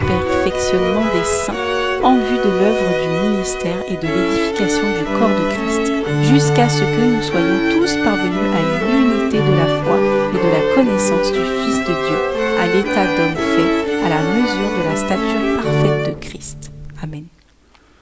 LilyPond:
<<
  \new Staff \with { instrumentName = "violin" } { \time 4/4 \tempo 4 = 119 b'8 cis''8 dis''4 e''4 fis''4 | dis''1 | e''4 fis''4 e''2 | fis''2~ fis''8 g''4 fis''8~ |
fis''8 e''2 d''4 b'8~ | b'8 c''4 b'4 e''4.~ | e''8 fis''4 g''4 e''4 fis''8~ | fis''4. e''4. d''4 | }
  \new Staff \with { instrumentName = "violin" } { \time 4/4 fis'4 b'2 cis''4 | b'1 | a'2 b'4 a'4~ | a'1~ |
a'8 b'4 a'8 g'8 fis'4 g'8~ | g'8 a'4 g'2 c''8~ | c''4. b'4 a'4.~ | a'8 b'4. a'8 g'8 fis'4 | }
  \new Staff \with { instrumentName = "viola" } { \time 4/4 dis'8 e'8 fis'4 gis'4 fis'4~ | fis'1 | e'4 d'2 cis'4 | d'2~ d'8 e'4 d'8~ |
d'4 c'16 b16 c'4 d'4.~ | d'2~ d'8 c'4 g'8~ | g'8 a'4 d'4 e'4 d'8~ | d'2 cis'4 a4 | }
  \new Staff \with { instrumentName = "double bass" } { \time 4/4 b4. ais8 gis4 ais4 | b1 | cis'4 d'4 g4 a4 | d2~ d8 cis'4 d'8~ |
d'8 g4 a4 d4 g8~ | g8 fis4 g4 c'4. | b8 a4 b4 cis'4 d'8 | cis'8 b8 a8 g8 a4 d4 | }
>>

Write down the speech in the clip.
perfectionnement des saints, en vue de l'œuvre du ministère et de l'édification du corps de Christ, jusqu'à ce que nous soyons tous parvenus à l'unité de la foi et de la connaissance du Fils de Dieu, à l'état d'homme fait, à la mesure de la stature parfaite de Christ. Amen.